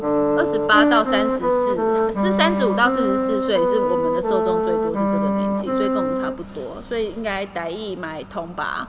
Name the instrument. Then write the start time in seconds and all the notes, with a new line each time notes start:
bassoon
0.00 D3
0.71 D4
1.04 C4
1.40 B3
1.75 A3
2.15 G3
2.82 C4
3.52 B3
4.22 A3
4.93 G3
5.65 C4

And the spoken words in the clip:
二十八到三十四，是三十五到四十四岁，是我们的受众最多是这个年纪，所以跟我们差不多，所以应该台意买通吧。